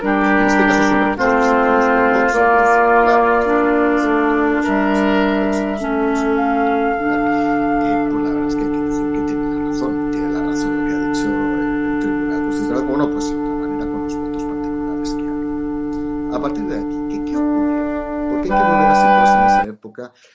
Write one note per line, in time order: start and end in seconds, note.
0.00 1.17 G3
0.00 1.17 D4
0.00 1.16 G4
0.00 1.15 A#4
1.16 2.31 A3
1.16 2.31 C4
1.16 4.62 F4
1.16 2.34 C5
2.31 3.45 A#3
2.31 4.01 A#3
2.31 4.63 D5
3.45 5.76 D4
4.01 4.59 A3
4.63 5.81 G3
4.63 5.78 A#4
4.63 6.35 E5
5.78 6.96 A3
5.78 6.95 C#4
5.78 18.48 A4
6.35 8.08 F5
6.96 17.31 D3
6.96 19.64 D4
8.08 18.47 F#5
17.31 18.46 D4
18.46 19.62 G3
18.46 19.64 B4
18.46 19.64 G5